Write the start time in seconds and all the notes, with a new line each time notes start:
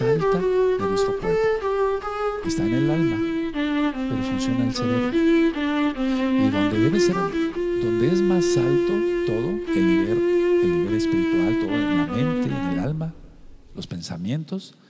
0.00 A4
0.20 G4
0.38 F#4
0.79 G4
1.22 A4
1.61 G4
2.02 G#4
2.43 E4
3.53 D4
3.93 C4
4.75 B3
5.12 E4
5.54 D4
5.95 C4
6.52 D4
6.74 E4
6.93 F4
7.11 G4
7.32 E4
7.54 F4
9.67 E4
10.06 F4
10.88 E4
11.68 D4
12.07 B3
12.48 C#4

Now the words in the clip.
alta de nuestro cuerpo. Está en el alma, pero funciona el cerebro. Y donde debe ser, donde es más alto todo, el nivel, el nivel espiritual, todo en la mente, en el alma, los pensamientos,